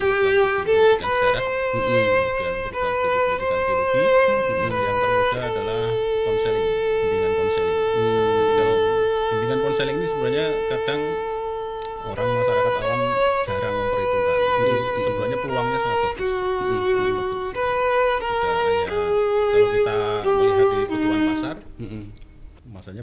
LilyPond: \new Staff \with { instrumentName = "violin" } { \time 4/4 \tempo 4 = 89 g'4 a'8 b'8 c''2 | b'4 c''2 b'4 | a'1~ | a'1~ |
a'2 b'4 cis''4 | b'2. ais'4 | fis'2 b'4 ais'4 | gis'2 g'4 dis'4 | }